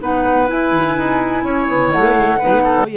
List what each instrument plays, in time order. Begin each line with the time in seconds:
0.00 bassoon B3, clarinet D#4, oboe B4, flute F#5
0.47 clarinet E4, bassoon E4, flute G#5
0.97 bassoon D#4
1.43 bassoon C#4, oboe C#5
1.68 bassoon B3
1.90 bassoon A3, flute F#5
2.38 bassoon B3, clarinet D#4, oboe B4
2.63 oboe A4